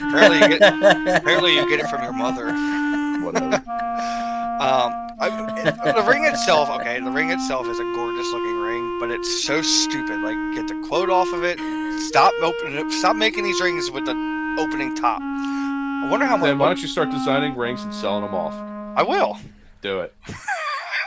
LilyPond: \new Staff \with { instrumentName = "clarinet" } { \time 4/4 \tempo 4 = 99 d'4 dis'4 f'4 ais8 c'8 | d'4. c'8 ais2~ | ais8 a4 ais2 c'8~ | c'8 f'2. dis'8~ |
dis'2 f'4 dis'4 | ais'4 dis'4 f'4 dis'4~ | dis'4 cis'2. | c'4 gis2. | }